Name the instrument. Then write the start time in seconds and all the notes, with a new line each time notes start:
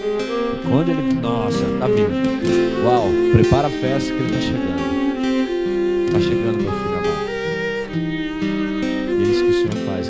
viola
0.00 G#3
0.28 A#3
0.64 C4
1.22 A#3
1.82 G#3
2.09 C4
2.41 F4
2.72 F#4
3.01 F4
3.66 D#4
4.54 C#4
5.15 C4
5.47 F4
6.66 G#4
7.27 A#4
7.88 D#4
9.07 F4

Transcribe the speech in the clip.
E quando ele, nossa, tá vindo. Uau, prepara a festa que ele está chegando. Está chegando, meu filho amado. Senhor faz.